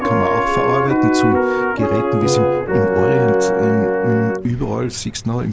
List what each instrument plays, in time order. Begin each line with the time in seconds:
0.00 tuba C#4, trombone F4, horn A#4, trumpet C#5
0.45 horn G#4
0.86 tuba D#4, horn F#4, trombone F#4, trumpet B4
1.30 tuba B3, trumpet A#4
1.76 trombone C#4, tuba C#4, horn F4, trumpet G#4
2.20 tuba C#3, trombone B3
2.64 tuba F#3, trombone A#3, horn C#4, trumpet F#4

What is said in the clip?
kann man auch verarbeiten zu Geräten, wie es im, im Orient, im, im überall siehst du noch im